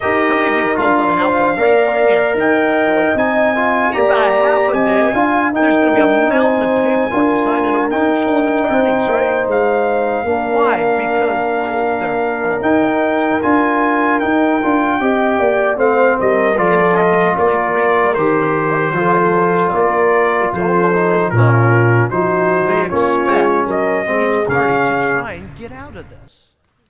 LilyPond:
<<
  \new Staff \with { instrumentName = "trumpet" } { \time 4/4 \tempo 4 = 76 dis''4 f''2 g''4 | gis''4 ais''4 gis''4 g''4 | gis''2 g''2 | f''1 |
g''4 gis''4 g''2 | f''8 dis''8 d''8 dis''8 d''4 c''4~ | c''4 d''4 c''4 ais'4 | c''4 cis''4 dis''4 f''4 | }
  \new Staff \with { instrumentName = "horn" } { \time 4/4 ais'4. c''8 d''4 dis''4~ | dis''4 d''4 dis''8 f''8 ais'4 | c''4 ais'2 c''4~ | c''4 ais'2.~ |
ais'2. dis''8 d''8 | c''8 ais'8 a'4 ais'2 | a'4 ais'4 a'4 f'4 | fis'4 f'4 ais'8 gis'4. | }
  \new Staff \with { instrumentName = "trombone" } { \time 4/4 g'4 f'4 ais'2 | dis'8 f'8 g'4. f'8 dis'4~ | dis'4 f'4 dis'2~ | dis'4 d'2. |
dis'4 f'4 dis'8 f'8 g'4 | c'4 f'2 g'4 | f'2~ f'8 dis'8 cis'4 | dis'4 cis'4. c'8 cis'4 | }
  \new Staff \with { instrumentName = "tuba" } { \time 4/4 dis'4 d'4 ais4 dis'4 | c'4 ais4 c'8 d'8 dis'8 d'8 | c'4 d'4 dis'8 d'8 c'8 ais8 | gis4 ais2. |
dis'4 d'4 dis'8 d'8 c'8 ais8 | a8 g8 f4 ais4 dis4 | f4 ais4 f4 ais,4 | f4 ais8 gis8 fis8 gis8 cis4 | }
>>